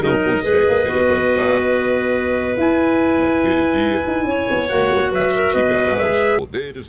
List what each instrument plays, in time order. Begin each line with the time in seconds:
0.00 tuba F#3, clarinet D#4 A#4, trumpet D#5
0.42 tuba G#3, clarinet G#4 B4
0.68 tuba A#3
0.85 tuba B3, clarinet F#4
2.56 clarinet E4, tuba E4, trumpet G#5
4.07 tuba D#4
4.25 tuba C#4, clarinet C#5
4.49 tuba B3
4.68 tuba A#3, clarinet F#4, trumpet F#5
5.11 tuba F#3, clarinet B4, trumpet E5
5.34 clarinet A#4
5.53 tuba B3, clarinet B4, trumpet D#5
5.97 tuba G#3, clarinet G#4, trumpet E5